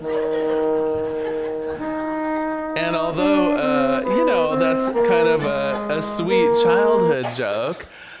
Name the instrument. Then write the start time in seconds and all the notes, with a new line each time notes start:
bassoon
0.00 D#3
1.78 D#4
3.17 D4
3.60 C4
4.03 B3
4.49 C4
4.93 A#3
5.41 G#3
6.28 A#3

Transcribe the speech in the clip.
And although, uh, you know, that's kind of a, a sweet childhood joke,